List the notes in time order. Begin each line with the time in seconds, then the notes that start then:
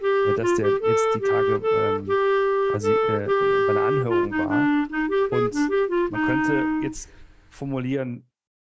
0.00 G4
0.40 F4
0.60 G4
0.80 A4
1.19 G4
1.60 A4
2.06 G4
2.80 A4
3.25 G4
4.06 F4
4.28 D#4
4.46 D4
4.89 D#4
5.09 G4
5.29 G#4
5.50 D4
5.68 G4
5.88 F4
6.10 D#4